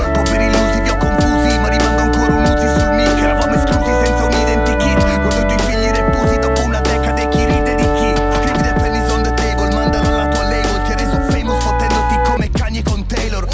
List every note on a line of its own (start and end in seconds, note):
0.00 0.95 C#4
0.00 0.95 E4
0.00 3.80 A4
0.00 0.96 E5
0.95 5.71 D4
0.95 1.90 D4
0.95 4.77 F#5
1.90 2.84 D3
2.84 3.32 D4
3.34 3.81 C#4
3.80 4.30 B3
3.80 5.71 B4
4.31 4.75 A3
4.75 5.70 G3
4.75 6.67 E5
5.70 6.65 A3
5.70 6.66 C#4
5.70 11.42 A4
6.66 9.52 D3
6.66 12.37 D4
6.66 11.43 F#5
9.55 10.92 D4
10.92 11.39 C#4
11.44 12.37 B3
11.44 12.37 B4
11.44 12.37 G#5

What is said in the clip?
Poveri illusi vi ho confusi Ma rimango ancora un uzi sul mic. Eravamo esclusi senza un identikit Guardo i tuoi figli repusi dopo una decade Chi ride di chi? Scrivi the pennies on the table Mandalo alla tua label. Ti hai reso famous fottendoti come Kanye con Taylor.